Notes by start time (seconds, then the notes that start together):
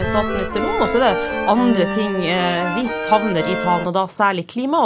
0.00 A3 A4 C5 E5
0.26 G4 B4
0.49 D4 F4 A4
0.55 F5
0.78 C4 E4
1.02 A#3 D4 A#4 G5
1.27 A3 C5
1.53 G3 G4 D5 A#5
2.32 C4 D#5 A5
2.56 D4 F4 F5
2.82 D#4 A#4 G5
3.35 A3 C5 F5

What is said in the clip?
med statsministeren om. Og så er det andre ting eh, vi savner i talen, og da særlig klima.